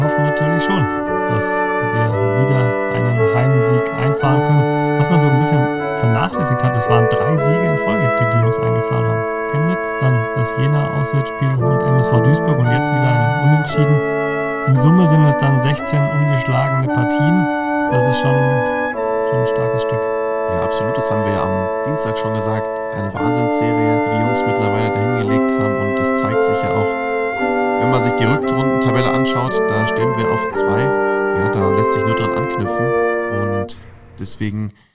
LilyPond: <<
  \new Staff \with { instrumentName = "trumpet" } { \time 4/4 \tempo 4 = 57 a'4 d''4 e''2 | fis''2 d''4 e''4 | cis''2. d''4 | fis''4 e''4 d''4 e''4 |
fis''4 gis''4 a''2~ | a''2 f''2 | e''4 f''2 e''4 | d''8 c''8 ais'4 c''4 d''4 | }
  \new Staff \with { instrumentName = "horn" } { \time 4/4 fis'4 a'4 b'4 a'4~ | a'2 b'2 | a'1~ | a'1~ |
a'4 b'4 cis''2~ | cis''2 a'4 g'4~ | g'4 a'4 g'2 | a'4 g'4. f'4. | }
  \new Staff \with { instrumentName = "trombone" } { \time 4/4 d'2. cis'4 | d'4. e'8 fis'4 e'4~ | e'2. a4 | d'4 cis'4 d'4 e'4 |
d'2 e'2~ | e'2 d'2 | c'2 d'4 c'4 | a4 d'4 c'4 ais4 | }
  \new Staff \with { instrumentName = "tuba" } { \time 4/4 d'4 fis4 g4 a4 | d4 d'8 cis'8 b8 a8 gis4 | a2. f8 e8 | d4 a4 b4 cis'4 |
d'4 b4 a2~ | a2 d'4 b4 | c'4 a4 b4 c'4 | fis4 g4 a4 ais4 | }
>>